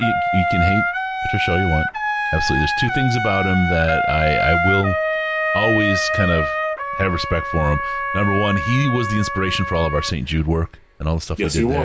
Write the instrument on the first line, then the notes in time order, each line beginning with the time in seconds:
trumpet
0.00 F5
0.93 F#5
1.94 G#5
2.88 F#5
3.87 F5
4.83 D#5
6.77 C#5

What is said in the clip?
You, you can hate Patricia all you want. Absolutely. There's two things about him that I I will always kind of have respect for him. Number one, he was the inspiration for all of our St. Jude work and all the stuff Yes, we did he there.